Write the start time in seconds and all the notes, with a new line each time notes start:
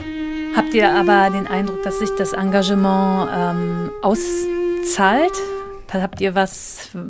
0.00 D#4
0.80 F4
1.24 G4
1.45 G#4
1.64 G4
2.46 G#4
4.13 F4
4.95 G4